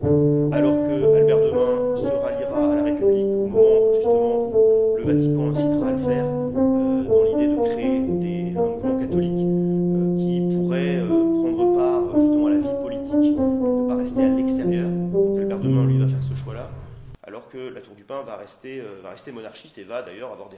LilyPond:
\new Staff \with { instrumentName = "tuba" } { \time 4/4 \tempo 4 = 119 d4 d'4 a4 b4 | cis'4 d'4 g4 a4 | ais4 a4 d4 d'8 c'8 | b4 c'4 a8 d'8 ais8 c'8 |
f4 ais8 c'8 f2~ | f2 e'4 f'4 | d'4 cis'4 d'8 c'8 b4 | c'4 f4 g4 c4 | }